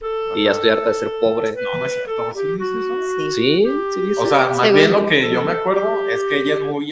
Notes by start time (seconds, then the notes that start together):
0.01 A4
1.54 B4
2.06 A4
2.34 G4
2.58 F#4
3.61 G4
5.19 A4
5.70 G4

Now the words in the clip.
y ya Ajá. estoy harta de ser pobre. No, no es cierto. ¿Sí le dice eso? Sí. Sí, sí dice. O sea, más Según- bien lo que yo me acuerdo es que ella es muy